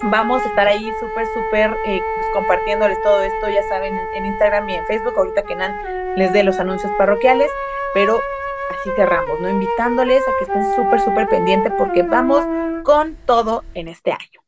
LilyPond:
\new Staff \with { instrumentName = "flute" } { \time 4/4 \tempo 4 = 149 gis'2 a'2~ | a'1~ | a'1~ | a'4. gis'4 fis'4.~ |
fis'8 gis'4 ais'4 cis''4.~ | cis''2 c''4 ais'4~ | ais'4 c''4 g'2 | a'4 g'8 f'8 e'2 | }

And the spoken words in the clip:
Vamos a estar ahí súper, súper eh, pues, compartiéndoles todo esto, ya saben, en, Instagram y en Facebook, ahorita que Nan les dé los anuncios parroquiales, pero así cerramos, ¿no? Invitándoles a que estén súper, súper pendientes porque vamos con todo en este año.